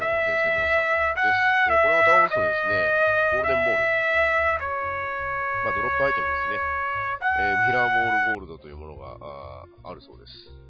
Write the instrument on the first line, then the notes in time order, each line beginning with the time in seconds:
trumpet
0.00 E5
1.15 F#5
1.69 E5
2.30 D#5
3.43 E5
4.60 C#5
7.20 F#5